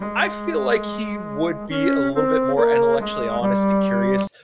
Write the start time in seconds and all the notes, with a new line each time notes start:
0.00 G#3
1.69 C#4
2.14 C4
2.56 A#3
2.99 G#3
3.41 G3